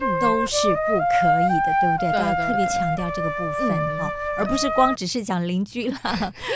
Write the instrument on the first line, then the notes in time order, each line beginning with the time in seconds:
flute
0.00 C5
0.52 D5
0.74 D#5
0.99 F5
1.48 G5
1.97 F5
2.97 D5
4.45 D#5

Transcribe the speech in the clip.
都是不可以的，对不对？都要特别强调这个部分哈，而不是光只是讲邻居啦、